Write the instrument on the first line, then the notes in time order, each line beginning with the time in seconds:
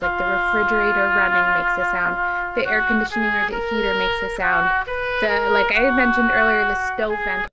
oboe
0.01 F4
2.64 F#4
3.10 G#4
3.51 A#4
4.40 F#4
4.86 B4
5.28 A#4
5.73 F#4
7.09 G#4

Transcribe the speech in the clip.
like the refrigerator running makes a sound the air conditioning or the heater makes a sound the like I mentioned earlier, the stove vent,